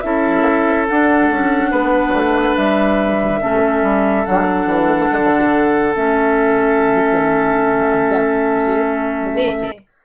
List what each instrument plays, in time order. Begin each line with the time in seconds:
0.00 bassoon C#4, clarinet E4, oboe A4, flute E5
0.88 clarinet D4, bassoon D4, flute F#5
1.30 bassoon C#4
1.70 bassoon B3, oboe B4
2.13 bassoon A3
2.56 bassoon G3, flute E5
3.41 bassoon A3, clarinet C#4, oboe A4
3.82 bassoon G3
4.25 bassoon F#3, clarinet D4, flute F#5
4.66 bassoon E3
5.10 bassoon D3
5.93 bassoon A3, clarinet C#4, flute E5